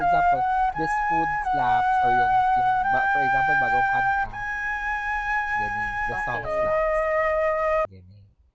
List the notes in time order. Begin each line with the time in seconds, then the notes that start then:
0.00 F5
0.35 F#5
0.74 G#5
1.43 F#5
2.83 G5
4.32 G#5
6.44 D#5